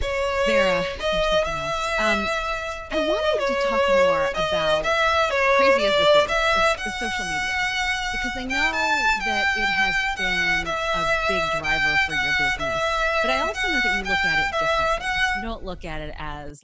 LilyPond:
\new Staff \with { instrumentName = "violin" } { \time 4/4 \tempo 4 = 124 cis''2 dis''4 e''4~ | e''2 dis''4 cis''4~ | cis''4 dis''4 e''4 cis''4 | d''4 e''4 fis''2~ |
fis''4. g''8 a''4 g''4~ | g''4 fis''4 e''2 | g''4 fis''4 e''2 | fis''4 g''4 e''4 fis''4 | }